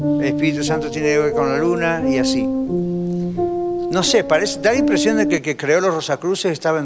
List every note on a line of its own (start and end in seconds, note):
0.00 0.67 D4
0.67 0.99 A#3
0.99 1.31 A3
1.31 1.99 A#3
1.99 2.67 C4
2.68 3.35 F3
3.37 4.04 F4
4.04 4.71 C#4
4.74 5.37 D4